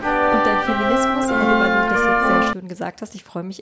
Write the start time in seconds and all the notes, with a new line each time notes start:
0.00 B3 D4 G4 D5
0.63 C4 E5
1.27 A3 F4 F5
1.90 A#3 D5
2.20 A3 C4